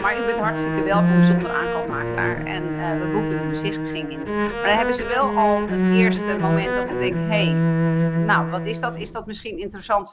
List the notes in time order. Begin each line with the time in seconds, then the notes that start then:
0.00 A#3
0.42 D#3
0.93 F3
1.41 A#3
1.88 A#2
2.36 D#3
4.26 G#3
4.50 A#3
4.74 B3
5.01 A#3
5.20 G#3
5.68 F#3
6.16 G#3
6.39 E3
6.63 B3
6.91 B2
7.10 E3